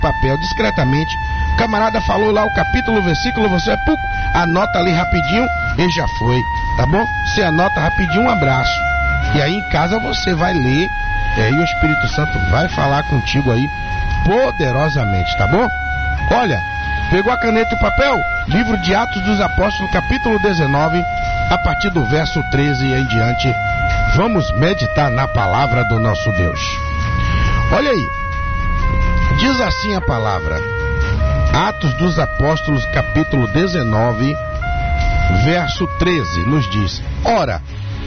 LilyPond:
\new Staff \with { instrumentName = "trumpet" } { \time 4/4 \tempo 4 = 52 a''2 g''2 | f''4 ais''4 gis''4 f''4 | fis''4 gis''4 f''8 fis''8 gis''4~ | gis''4 f''8 fis''8 gis''4 f''4 |
fis''4 gis''4 f''4 fis''4 | f''4 dis''4 f''8 dis''8 cis''4~ | cis''4 c''4 ais'4 dis''4~ | dis''2 f''4 cis''4 | }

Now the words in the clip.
papel, discretamente. O camarada falou lá o capítulo, o versículo, você pouco, anota ali rapidinho e já foi, tá bom? Você anota rapidinho, um abraço. E aí em casa você vai ler é, e o Espírito Santo vai falar contigo aí poderosamente, tá bom? Olha, pegou a caneta e o papel? Livro de Atos dos Apóstolos, capítulo 19, a partir do verso 13 e em diante. Vamos meditar na palavra do nosso Deus. Olha aí, diz assim a palavra, Atos dos Apóstolos, capítulo 19, verso 13, nos diz: Ora,